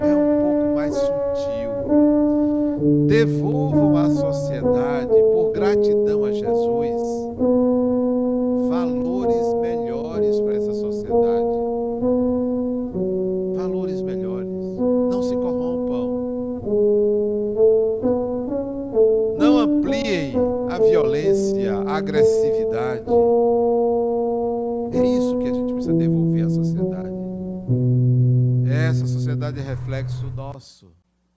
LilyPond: \new Staff \with { instrumentName = "tuba" } { \time 4/4 \tempo 4 = 65 d'4 cis'4 d'4 d4 | d'8 cis'8 b8 a8 gis4 ais4 | b2 ais4 gis4 | ais4 b4 fis2 |
b2 gis4 a8 b8 | cis'8 a8 d'8 cis'8 b8 a8 g4 | a4 ais2 b4 | e4 fis4 b,2 | }